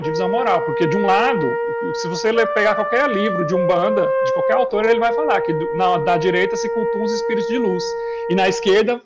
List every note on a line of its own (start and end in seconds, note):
0.01 2.34 A#4
2.34 3.52 D5
3.52 4.70 C5
4.72 8.81 A#4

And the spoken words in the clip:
divisão moral, porque de um lado, se você pegar qualquer livro de um banda, de qualquer autor, ele vai falar que na da direita se cultuam os espíritos de luz e na esquerda